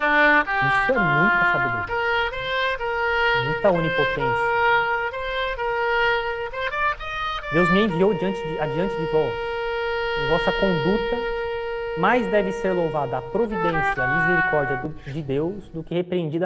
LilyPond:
\new Staff \with { instrumentName = "oboe" } { \time 4/4 \tempo 4 = 129 d'4 g'4 f'2 | ais'4 c''4 ais'2 | c''4 ais'2 c''4 | ais'2 c''8 d''8 dis''4 |
d''4 ais'2.~ | ais'1~ | ais'1~ | ais'4 a'8 g'8 fis'2 | }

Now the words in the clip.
Isso é muita sabedoria, né? muita onipotência. Né? Deus me enviou diante de, adiante de vós. Em vossa conduta, mais deve ser louvada a providência e a misericórdia do, de Deus do que repreendida